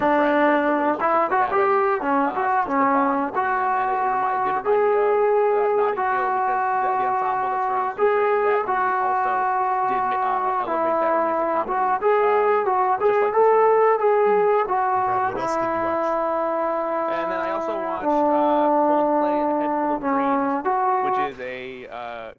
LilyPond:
\new Staff \with { instrumentName = "trombone" } { \time 4/4 \tempo 4 = 90 d'4. e'8 fis'16 g'8. cis'8 fis'8 | cis'4 fis'2 gis'4~ | gis'4 fis'2. | gis'4 fis'2. |
e'4. fis'8 gis'4 fis'8 gis'8 | a'4 gis'4 fis'4 e'4~ | e'2. d'4~ | d'2 cis'4 fis'4 | }